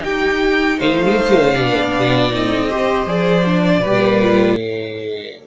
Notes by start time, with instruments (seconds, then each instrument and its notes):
0.00 viola D#4, cello D#4, violin G4 G5
0.78 cello A3, violin C5 F5
1.54 cello B3, viola D4, violin D5
2.30 cello C4, viola D#4, violin D#5
2.69 viola G4, violin C5
3.06 cello F3, viola G#4, violin D5
3.44 viola D4
3.80 cello G3, viola G4, violin B4
4.21 viola F4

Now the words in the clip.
así. El inicio de, del, de